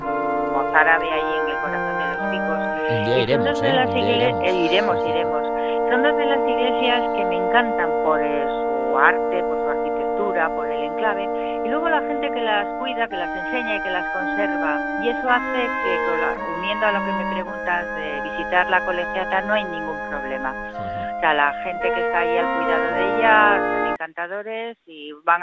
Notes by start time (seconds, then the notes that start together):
0.00 D3 F4 A#4 F5
1.07 D#3 G5
1.64 F3
2.17 G3 D#4
2.73 D#3
3.27 A#3 D4 F5
13.07 D#4 G5
14.18 D4
15.25 C4 C5 G#5
15.81 A#3
16.35 G#3 C#5 A#5
16.91 G3
17.44 G#3 C5 G#5
20.72 F5
21.80 A#3 A#4
22.35 C4
22.87 A#2 D4
23.43 G#4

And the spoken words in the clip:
mm, mozárabe allí en el corazón de los picos. Un día Y son dos iremos, de ¿eh? las Un día igle- iremos. eh, iremos, iremos. Son dos de las iglesias que me encantan por eh, su arte, por su arquitectura, por el enclave, y luego la gente que las cuida, que las enseña y que las conserva. Y eso hace que, uniendo a lo que me preguntas de visitar la colegiata, no hay ningún problema. O sea, la gente que está ahí al cuidado de ella son encantadores y van